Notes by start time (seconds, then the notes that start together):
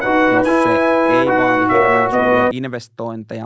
0.00 D#4 F#4 B4 F#5
0.43 E4 G#5
1.26 D#4 F#4 F#5
1.68 A#3 C#5 E5
2.11 B3 B4 D#5